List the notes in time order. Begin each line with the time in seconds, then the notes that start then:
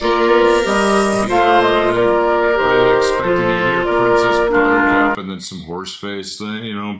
0.00 A#3 F4 A#4 D5
0.62 G3 G4 D#5
1.28 A3 F4 C5 F5
1.61 D#5
1.94 A#3 A#4 D5
2.54 D#3 G4 C5
3.22 F3 F4 A4
3.84 A#3 A#4 D5
4.48 D4 F4 A#4
4.84 G#3